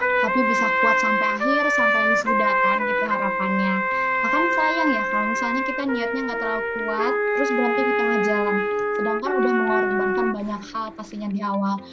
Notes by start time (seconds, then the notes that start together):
0.00 B4
0.27 C5
1.39 D5
2.25 C5
2.79 B4
3.09 C5
5.87 A#4
6.98 G#4
9.25 F#4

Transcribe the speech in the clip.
tapi bisa kuat sampai akhir, sampai wisuda kan gitu harapannya. Nah kan sayang ya kalau misalnya kita niatnya nggak terlalu kuat, terus berhenti di tengah jalan. Sedangkan udah mengorbankan banyak hal pastinya di awal